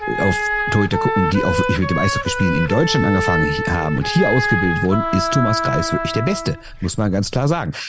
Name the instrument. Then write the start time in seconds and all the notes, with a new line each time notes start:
oboe
0.00 G#4
0.91 A4
1.34 B4
1.80 C#5
2.24 B4
2.68 A4
4.01 G#4
4.88 E4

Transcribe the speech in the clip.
auf Torhüter gucken, die auch wirklich mit dem Eishockeyspielen in Deutschland angefangen haben und hier ausgebildet wurden, ist Thomas Greis wirklich der Beste, muss man ganz klar sagen.